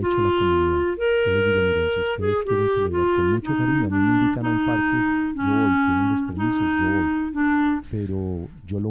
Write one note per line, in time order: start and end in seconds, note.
0.00 0.97 F4
0.97 2.19 A#4
2.19 2.43 G#4
2.44 2.90 G4
2.90 3.38 F4
3.42 3.87 D#4
3.87 4.36 D4
4.40 5.34 D#4
5.34 6.31 C#4
6.36 7.32 D#4
7.32 7.80 D4